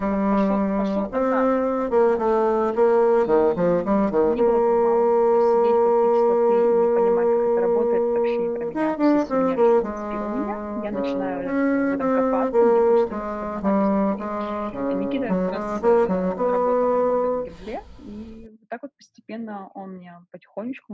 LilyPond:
\new Staff \with { instrumentName = "bassoon" } { \time 4/4 \tempo 4 = 110 g2 c'4. ais8 | a4 ais4 dis8 f8 g8 dis8 | ais1~ | ais1 |
dis'8 d'8 c'8 ais8 gis2 | cis4 cis'4 c'4 ais4 | gis4 g4 gis4 cis4 | fis8 gis8 ais8 fis8 b2 | }